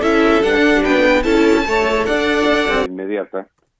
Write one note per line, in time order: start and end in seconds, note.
0.00 0.42 C#4
0.00 0.43 E4
0.00 0.82 A4
0.00 0.42 E5
0.42 1.23 D4
0.42 0.84 D4
0.42 0.83 F#5
0.82 1.25 B3
0.82 1.23 B4
0.82 1.23 G5
1.23 1.65 C#4
1.23 1.64 E4
1.23 1.64 A4
1.23 2.04 A5
1.65 2.07 A3
1.65 2.86 A4
1.65 2.07 C#5
2.05 2.68 D4
2.05 2.86 D5
2.05 2.86 F#5
2.68 2.86 C4